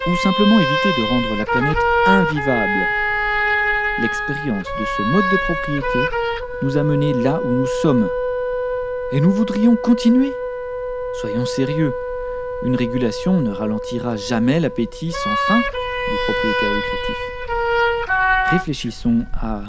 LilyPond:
\new Staff \with { instrumentName = "oboe" } { \time 4/4 \tempo 4 = 103 c''2~ c''8 ais'16 gis'16 ais'4 | gis'1 | cis''2 b'8 ais'8 b'4~ | b'1~ |
b'1~ | b'1~ | b'2 cis''4 b'4~ | b'2 ais'4 fis'4 | }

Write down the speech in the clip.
ou simplement éviter de rendre la planète invivable. L'expérience de ce mode de propriété nous a menés là où nous sommes. Et nous voudrions continuer. Soyons sérieux. Une régulation ne ralentira jamais l'appétit sans fin des propriétaires lucratifs. Réfléchissons à